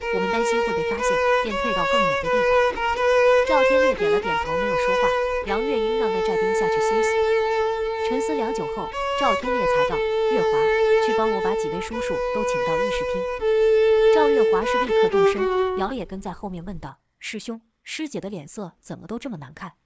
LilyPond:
\new Staff \with { instrumentName = "violin" } { \time 4/4 \tempo 4 = 121 ais'2 b'4 cis''4~ | cis''8 b'4 ais'8 b'4 c''4 | gis'8 ais'8 b'2 a'4~ | a'1~ |
a'2 cis''4 b'4 | a'1 | b'2. a'4~ | a'4. b'8 a'8 g'8 fis'4 | }